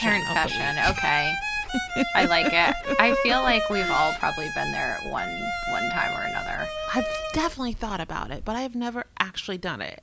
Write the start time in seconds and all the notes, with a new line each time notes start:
0.00 A#5
0.49 G#5
0.94 G5
1.41 G#5
1.69 F#5
1.89 F5
2.84 C#5
3.28 D#5
3.72 F5
4.20 G#5
5.17 F5
6.58 D#5